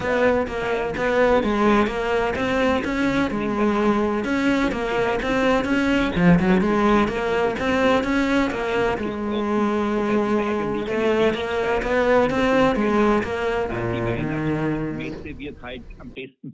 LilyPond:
\new Staff \with { instrumentName = "cello" } { \time 4/4 \tempo 4 = 127 b4 ais4 b4 gis4 | ais4 c'4 cis'4 gis4~ | gis4 cis'4 ais4 c'4 | cis'4 f8 fis8 gis4 ais4 |
c'4 cis'4 ais4 gis4~ | gis2. a4 | ais4 b4 c'4 gis4 | ais4 ais,4 dis2 | }